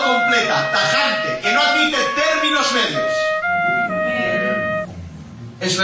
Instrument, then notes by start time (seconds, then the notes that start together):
trumpet
0.00 F5
0.43 D#5
1.43 F5
1.92 C#5
2.93 D#5
3.41 F5
3.88 D#5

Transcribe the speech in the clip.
o completa, tajante, que no admite términos medios. Eso